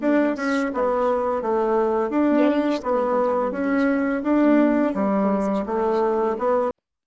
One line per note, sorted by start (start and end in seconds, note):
0.01 0.36 D4
0.36 0.71 C#4
0.73 1.42 B3
1.42 2.10 A3
2.10 2.80 D4
2.83 3.51 B3
3.51 4.22 C#4
4.23 4.93 D4
4.94 5.65 G3
5.65 6.36 A3
6.38 6.71 B3